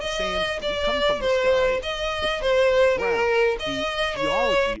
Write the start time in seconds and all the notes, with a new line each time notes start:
0.00 D#5
0.62 D5
1.20 C5
1.82 D#5
2.41 C5
2.97 A#4
3.59 D#5
4.15 C#5